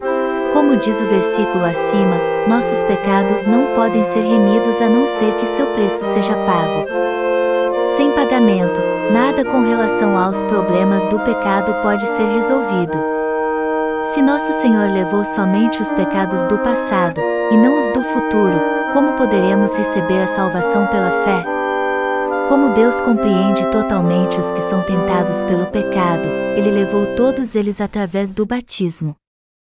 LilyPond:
<<
  \new Staff \with { instrumentName = "clarinet" } { \time 4/4 \tempo 4 = 70 c''1~ | c''4 d''2 dis''4 | c''4 d''4 c''4 ais'4 | dis''4 f''2 g''4~ |
g''2.~ g''8 gis''8 | ais''4 g''2 gis''4 | f''4 g''4 f''4 e''4 | d''2 c''2 | }
  \new Staff \with { instrumentName = "horn" } { \time 4/4 g'4 a'4 ais'4 a'8 ais'8 | c''4. ais'2~ ais'8 | c''4. ais'4 a'8 f'4 | ais'4 c''4 ais'2~ |
ais'2. c''4 | d''4 ais'4 c''2 | ais'8 gis'8 g'2. | a'4 g'8 f'8 e'2 | }
  \new Staff \with { instrumentName = "saxophone" } { \time 4/4 e'4. f'8 g'2 | f'2. g'4 | f'2 dis'4 d'4 | dis'2 d'4 dis'4~ |
dis'1 | f'4 dis'2. | cis'4 d'2 c'4~ | c'4 b4 g2 | }
  \new Staff \with { instrumentName = "bassoon" } { \time 4/4 c'8 b8 a4 e4 f8 g8 | a8 f8 ais4 a4 g4 | a4 ais4 f4 ais,4 | g4 gis4 ais4 dis4~ |
dis2 dis'8 d'8 c'4 | ais4 dis'8 d'8 c'8 ais8 gis4 | ais4 b2 c'4 | f4 g4 c2 | }
>>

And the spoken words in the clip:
Como diz o versículo acima, nossos pecados não podem ser remidos a não ser que seu preço seja pago. Sem pagamento, nada com relação aos problemas do pecado pode ser resolvido. Se nosso Senhor levou somente os pecados do passado, e não os do futuro, como poderemos receber a salvação pela fé? Como Deus compreende totalmente os que são tentados pelo pecado, ele levou todos eles através do batismo.